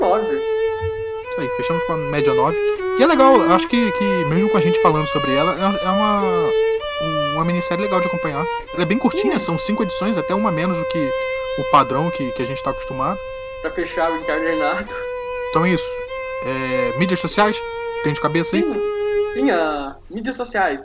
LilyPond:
\new Staff \with { instrumentName = "violin" } { \time 4/4 \tempo 4 = 97 a'2 b'4. a'8 | gis'8 fis'8 e'4 b'4 a'4 | cis''4 d''4 a'4 d''4 | c''4. ais'8 c''2~ |
c''1~ | c''2~ c''8 b'8 c''4 | b'2 c''2 | ais'2 gis'2 | }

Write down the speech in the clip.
9. Isso aí, fechamos com a média 9. E é legal, acho que, que mesmo com a gente falando sobre ela, é, é uma, uma minissérie legal de acompanhar. Ela é bem curtinha, Sim. são 5 edições, até uma menos do que o padrão que, que a gente tá acostumado para fechar o encadernado. Então é isso. É, mídias sociais? Tem de cabeça aí? Sim, sim a, mídias sociais.